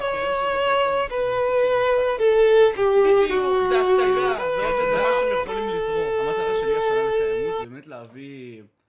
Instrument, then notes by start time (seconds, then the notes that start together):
violin
0.00 C#5
1.10 B4
2.18 A4
2.76 G4
3.29 F#4
4.36 B4
5.47 A4